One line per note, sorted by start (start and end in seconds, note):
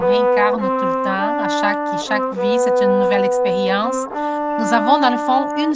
0.00 0.58 B3
0.58 1.17 C4
1.17 2.05 D4
2.06 2.35 C4
2.35 3.80 B3
3.80 4.09 C4
4.13 5.74 D4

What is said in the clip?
réincarne tout le temps. À chaque, chaque vie, c'est une nouvelle expérience. Nous avons dans le fond une